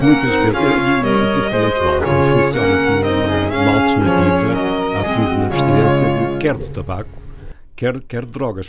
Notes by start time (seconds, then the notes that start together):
0.00 A#3 C#4 A#4 F#5
0.25 C4 D#4
0.52 C#4 F4 G#4 F5
0.75 C#5
1.00 G3 A#4 D#5
1.51 G#3 G#4 C5
1.76 F#4
2.00 C#3 F4 G#4 C#5
2.52 A#3 C#4 A#4 F#5
3.00 C4 D#4 D#5
3.27 G#4
3.50 C#4 F5
4.04 F3 C#5
4.52 F#3 A#4 D#5
5.02 G#3 C4 G#4
5.26 F#4
5.50 C#3 G#3 F4 C#5